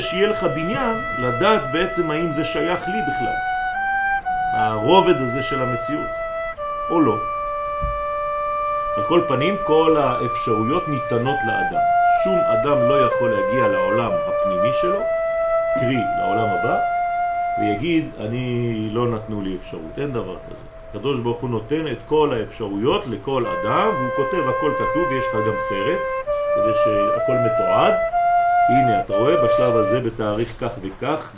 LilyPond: \new Staff \with { instrumentName = "flute" } { \time 4/4 \tempo 4 = 64 e''2. fis''4 | g''8 fis''8 e''2 d''4~ | d''1 | g''8 f''8 e''8 d''8 c''4 d''4 |
e''4 f''2 e''4~ | e''1~ | e''4 c''2. | d''4 e''4 f''4 d''4 | }